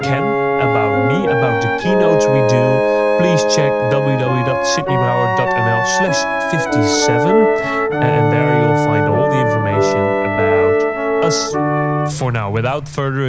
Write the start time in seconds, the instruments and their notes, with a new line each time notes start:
0.00 tuba C#3, trombone C#4, horn G#4, trumpet F5
0.60 tuba C#4
0.93 tuba C4
1.20 tuba A#3, horn A#4, trumpet G5
1.79 tuba G#3, trombone D#4, horn C5, trumpet G#5
4.22 tuba C#4, trombone F4, horn C#5
4.85 tuba F#3, trombone F#4, trumpet A#5
5.46 trumpet A5
6.06 tuba C#4, trombone E4, trumpet G#5
6.54 horn B4
6.66 tuba D4, horn A4, trumpet F#5
6.98 trombone D4
7.28 tuba A3, trumpet E5
7.59 trombone C#4
7.90 tuba D3, trombone D4, trumpet F#5
9.10 tuba F#3, trumpet D5
9.70 tuba G3, horn B4, trumpet E5
10.31 tuba A3, horn A4
10.93 trombone C#4
11.51 tuba D3, trombone F#4, trumpet D5